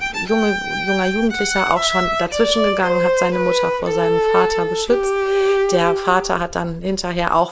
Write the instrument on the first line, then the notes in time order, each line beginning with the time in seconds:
violin
0.00 G5
0.13 A5
0.27 G5
1.29 F#5
1.76 E5
2.31 D5
2.83 C5
3.32 B4
3.86 A4
4.87 G4